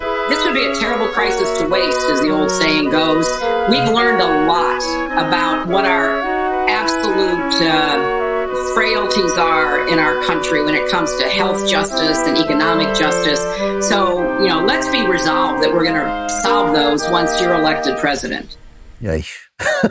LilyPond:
<<
  \new Staff \with { instrumentName = "flute" } { \time 4/4 \tempo 4 = 106 e''2 fis''8 e''8 dis''4 | cis''4 dis''4 f''4 fis''4 | gis''2 e''4 fis''4 | gis''2 fis''8 e''8 dis''4~ |
dis''2 d''2~ | d''4 e''2 d''4~ | d''4 c''2. | f''2 dis''2 | }
  \new Staff \with { instrumentName = "oboe" } { \time 4/4 b'4 cis''2 b'4 | ais'4 b'2 cis''4 | b'8 cis''8 dis''4 cis''4. b'8~ | b'4 cis''2 b'4~ |
b'1~ | b'4 g'4 c''2 | b'4 g'2. | c''4 ais'8 gis'8 g'2 | }
  \new Staff \with { instrumentName = "clarinet" } { \time 4/4 gis'2 fis'2~ | fis'2 gis'4 fis'4~ | fis'8 e'8 dis'4 gis'4 fis'4 | e'2 fis'2~ |
fis'1 | g'4 e'4 a'2 | g'8 f'8 dis'2.~ | dis'4 d'4 ais2 | }
  \new Staff \with { instrumentName = "bassoon" } { \time 4/4 e'8 dis'8 cis'8 b8 ais4 b4 | fis4 b4 ais8 gis8 ais4 | b4 c'4 cis'4 dis'4 | e'8 dis'8 cis'8 b8 ais4 b4~ |
b1 | g4 c'8 b8 a8 g8 f4 | g4 c2 c'8 ais8 | gis4 ais4 dis2 | }
>>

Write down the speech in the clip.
This would be a terrible crisis to waste, as the old saying goes. We've learned a lot about what our absolute uh, frailties are in our country when it comes to health justice and economic justice. So, you know, let's be resolved that we're going to solve those once you're elected president. Yeah,